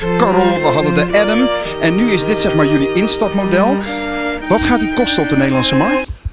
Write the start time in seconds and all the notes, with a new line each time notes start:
0.00 F3 F4 A4 C5
0.27 G3 A#4
0.56 A3 C5
0.80 F3
1.09 A#3 A#4 D5
1.62 D#3 G4 D#5
3.31 G3
3.83 A#3 D4 F5
4.39 D#4 G5
4.95 D4
5.49 C4 C5 G#5